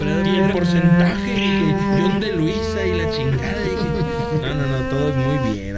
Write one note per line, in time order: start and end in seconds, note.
0.00 0.55 G3
0.55 1.10 F3
1.12 2.21 G3
2.21 3.32 A3
3.34 4.45 A#3
4.48 5.55 C4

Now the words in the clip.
y el porcentaje y que John de Luisa y la chingada. y que- No, no, no, todo muy bien.